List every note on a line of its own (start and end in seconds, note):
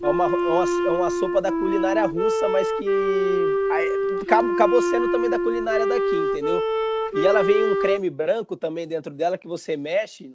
0.00 1.42 F4
1.42 2.13 E4
2.13 2.83 A4
2.83 4.26 G4
4.26 5.68 F4
5.68 6.39 G4
6.39 7.10 A4
7.12 8.00 G4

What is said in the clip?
é, uma, é, uma, é uma sopa da culinária russa, mas que acabou sendo também da culinária daqui, entendeu? E ela vem um creme branco também dentro dela que você mexe.